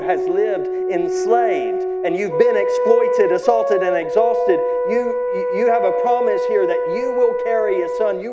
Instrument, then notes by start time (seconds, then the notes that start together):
horn
0.00 F#4
2.28 B4
3.42 C#5
4.01 B4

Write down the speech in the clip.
has lived enslaved and you've been exploited, assaulted, and exhausted, you, you have a promise here that you will carry a son, you